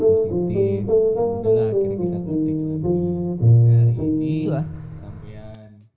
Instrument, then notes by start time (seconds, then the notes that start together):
tuba
0.00 A3
0.30 F3
0.54 G3
0.87 A3
1.15 A#3
1.43 A3
1.71 G3
1.98 F3
2.26 D#3
2.83 F3
3.40 A#2
3.98 D#3